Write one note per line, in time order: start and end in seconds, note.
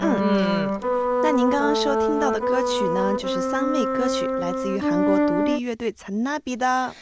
0.00 0.79 G3
0.81 1.58 B3
1.58 2.38 A3
2.39 3.19 B3
3.21 4.80 C4
4.80 5.59 D4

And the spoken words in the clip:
嗯嗯那您刚刚收听到的歌曲呢，就是三位歌曲，来自于韩国独立乐队残纳比的。